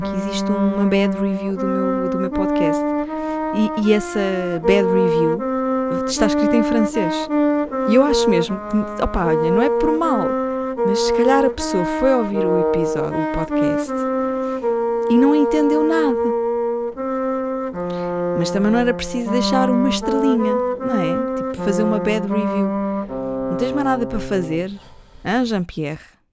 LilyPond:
\new Staff \with { instrumentName = "bassoon" } { \time 4/4 \tempo 4 = 78 g2 c'4 d'4 | dis'4 f'4 ais4 c'4 | d'4 dis'8 d'8 c'8 ais8 gis4 | ais4 c'4 ais4 dis'4 |
dis4 dis'8 d'8 c'4 ais4~ | ais2 c'4 f4~ | f4 g4 a8 b8 c'4 | f4 g4 c2 | }